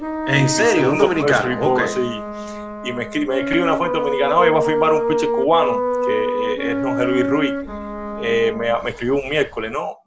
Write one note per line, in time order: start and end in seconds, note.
0.00 1.09 D#4
1.10 3.26 G#3
3.26 3.80 C#4
3.80 4.35 B3
4.36 5.45 A#3
5.49 6.56 B3
6.56 7.65 C#4
7.66 8.75 G#3